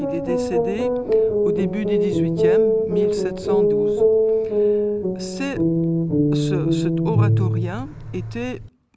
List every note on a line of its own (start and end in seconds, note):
0.00 0.26 C#4
0.26 0.51 B3
0.51 0.77 A#3
0.78 1.04 B3
1.07 1.29 A3
1.29 1.56 G#3
1.56 1.83 F#3
1.83 2.09 G#3
2.12 2.36 E3
2.36 2.89 A3
2.90 3.16 G#3
3.16 3.43 F#3
3.46 3.97 G#3
3.97 4.50 A3
4.50 5.01 G#3
5.01 5.54 F#3
5.55 6.08 E3
6.10 6.62 D3
6.62 7.13 E3
7.13 7.67 A2